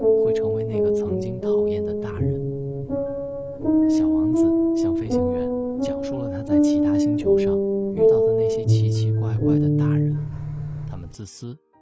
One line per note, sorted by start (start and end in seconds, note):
0.00 0.72 A3
0.72 1.08 G#3
1.08 1.41 F#3
1.41 2.13 G#3
2.19 2.88 C#3
2.88 3.61 C#4
3.64 4.33 D#4
4.33 5.05 E4
5.09 5.78 B3
5.78 6.48 C#4
6.48 7.20 D4
7.24 7.96 G3
7.96 8.65 A3
8.65 9.37 A2
9.40 10.12 D3